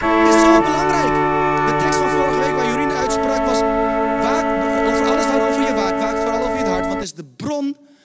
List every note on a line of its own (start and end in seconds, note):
0.01 0.59 A3
0.01 0.61 E4
0.01 7.03 A4
0.01 0.61 C#5
0.59 3.04 D3
0.59 3.06 F#4
0.59 3.05 D5
3.05 7.03 A3
3.05 7.03 C#4
3.05 7.03 E5